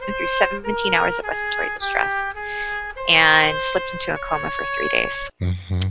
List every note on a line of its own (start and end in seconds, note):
0.00 0.59 C5
0.63 1.22 A#4
1.22 1.80 G#4
1.80 2.34 G4
2.34 2.93 G#4
2.95 4.13 C5
4.14 5.30 C#5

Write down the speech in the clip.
through 17 hours of respiratory distress and slipped into a coma for three days mm-hmm.